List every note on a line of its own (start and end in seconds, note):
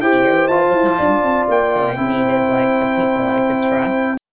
0.00 0.48 E4
0.00 0.50 G4
0.00 0.97 C5
0.00 0.47 G5
0.47 0.73 F4
0.47 1.95 F4
0.47 1.46 A5
0.73 0.97 E4
0.97 1.22 D4
0.97 1.96 D5
1.22 1.47 C4
1.48 1.97 A#3
1.48 4.17 G5
1.95 4.17 C4
1.95 4.17 E4
1.95 4.17 C5